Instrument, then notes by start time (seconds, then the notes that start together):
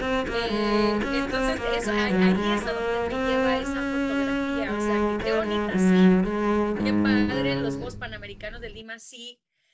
cello
0.00 C4
0.28 A#3
0.49 G#3
1.03 C#4
1.30 C4
1.57 A#3
1.84 G#3
2.10 F#3
2.35 G#3
2.61 A#3
3.11 C4
3.62 C#4
4.67 G#3
5.22 A3
5.44 G#3
5.73 F#3
6.23 G#3
6.79 G#2
7.28 C#3